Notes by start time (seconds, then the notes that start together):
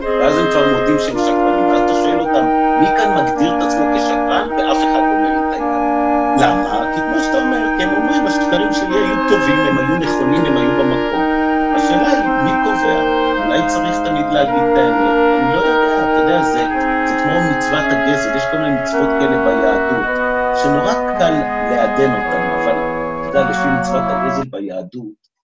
0.00 C4 G#4 C5 D#5
1.09 D4 F4 A#4 F5
2.23 D#4 G5
3.34 A#3 D4 G#5
4.45 D#4 G5
5.57 A#3 D4 G#5
6.66 D#4 G5
7.82 D4
8.88 C4 C5 G#5
10.02 D4 F4 A#4
11.10 D#4 G5
11.70 D4
12.24 C4 C5
12.81 A#3
13.36 G#3 F5
14.46 A#3 D4 A#4
15.58 D#3 D#4 G5
16.69 C4 G#4
17.78 C#4 E5
18.91 A#3 F#4
20.00 B3 D#5
21.12 G#3 G#4
22.22 E3 C#5
23.31 F#3 A#3 F#4
23.91 E4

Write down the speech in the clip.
ואז הם כבר מודים שהם שקרנים. ואז אתה שואל אותם, מי כאן מגדיר את עצמו כשקרן, ואף אחד לא מרים את היד. למה? כי כמו שאתה אומר, כי הם אומרים, השקרים שלי היו טובים, הם היו נכונים, הם היו במקום. השאלה היא, מי קובע? אולי צריך תמיד להגיד את האמת? אני לא יודע, אתה יודע, זה, זה כמו מצוות הגזל, יש כל מיני מצוות כאלה ביהדות, שנורא קל לעדן אותן, אבל אתה יודע, לפי מצוות הגזל ביהדות,